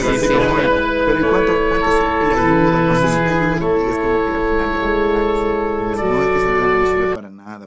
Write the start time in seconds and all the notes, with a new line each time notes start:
0.00 G#3 E4 B4
1.19 A3 C#5
1.80 A4
2.36 E3 B4
3.01 G#4
3.60 A3 A4 C#5
4.81 G#3
5.97 F#3 F#4 D5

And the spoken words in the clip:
Sí, sí, así sí. como, pero ¿y cuánto, cuánto será que le ayudo? No sé si le ayudo. Y es como que al final ya paga así. Dice, no, es que esa ayuda no me sirve para nada.